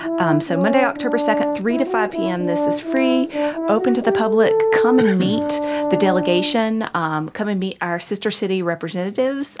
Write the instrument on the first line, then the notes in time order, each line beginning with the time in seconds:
horn
0.00 E4
0.46 C#4
0.94 D4
1.68 E4
1.86 F#4
2.13 E4
2.38 D4
2.82 E4
3.32 D4
3.53 E4
3.76 F#4
4.03 G4
4.23 A4
5.19 D4